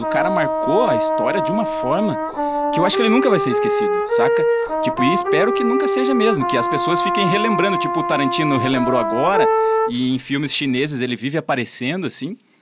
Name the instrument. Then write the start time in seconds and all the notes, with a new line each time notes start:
trombone
0.00 D#4
2.35 D4
2.92 G4
3.50 G#4
4.08 A#4
4.68 D#4
4.96 F4
5.24 G4
6.39 F4
8.74 E4
9.33 A4